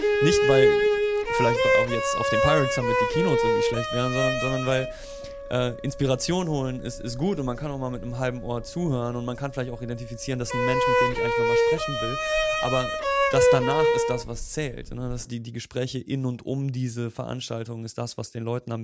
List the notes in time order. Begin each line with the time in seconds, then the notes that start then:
0.00 G#4
1.25 A#4
1.55 C5
1.88 C#5
2.81 B4
3.11 A#4
3.73 D#5
4.97 C#5
10.50 B4
11.15 A#4
11.78 D#5
13.02 C#5
13.33 B4
13.60 A#4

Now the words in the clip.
Nicht, weil vielleicht auch jetzt auf dem Pirate Summit die Keynotes irgendwie schlecht wären, sondern, sondern weil äh, Inspiration holen ist, ist gut und man kann auch mal mit einem halben Ohr zuhören und man kann vielleicht auch identifizieren, dass ein Mensch, mit dem ich eigentlich nochmal sprechen will, aber das danach ist das, was zählt. Ne? Das die, die Gespräche in und um diese Veranstaltung ist das, was den Leuten am